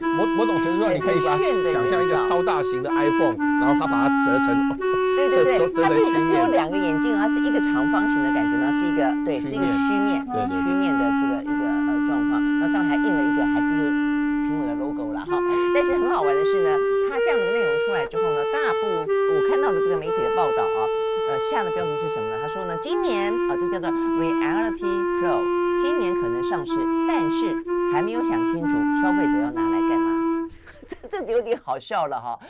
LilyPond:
\new Staff \with { instrumentName = "clarinet" } { \time 4/4 \tempo 4 = 63 e'4 fis'2 e'8 d'8 | cis'4 fis'4 e'4 d'4~ | d'2 cis'8. b16 cis'4 | d'1 |
f'4 g'4 ais'4 a'4 | g'4 a'2. | f'4 e'4 f'2 | e'4 f'8 e'8 d'4 e'4 | }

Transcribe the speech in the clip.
某某种程度上，你可以把它想象一个超大型的 iPhone，然后它把它折成哦，对对对，它并不是有两个眼镜，它是一个长方形的感觉然后，是一个对，是一个曲面，对曲面的这个一个呃状况。那上面还印了一个，还是有 苹果的 logo 啦哈。但是很好玩的是呢，它这样的内容出来之后呢，大部我看到的这个媒体的报道啊，呃，下的标题是什么呢？他说呢，今年啊，这个叫做 Reality Pro。今年可能上市，但是还没有想清楚消费者要拿来干嘛，这这有点好笑了哈。